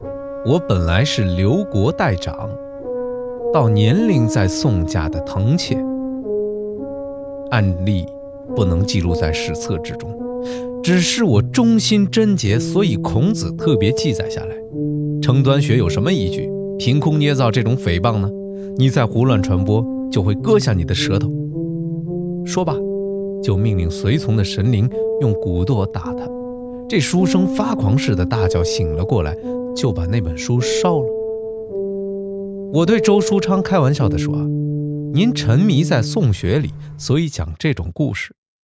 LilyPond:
\new Staff \with { instrumentName = "tuba" } { \time 4/4 \tempo 4 = 53 cis'2~ cis'8 b8 ais8 dis'8~ | dis'8 cis'8 c'8 gis8 cis'4. b8 | ais4 b4 b,4 e4 | a4 d4 g2~ |
g4 c'4 c8 d8 e8 f8 | g2 a4 b4 | c'4 a4 b4 a4 | g4 a4 d2 | }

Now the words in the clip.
我本来是刘国代长，到年龄在宋家的藤妾，案例不能记录在史册之中，只是我忠心贞洁，所以孔子特别记载下来。程端学有什么依据？凭空捏造这种诽谤呢？你再胡乱传播，就会割下你的舌头。说罢，就命令随从的神灵。用骨剁打他，这书生发狂似的大叫，醒了过来，就把那本书烧了。我对周书昌开玩笑的说：“您沉迷在宋学里，所以讲这种故事。”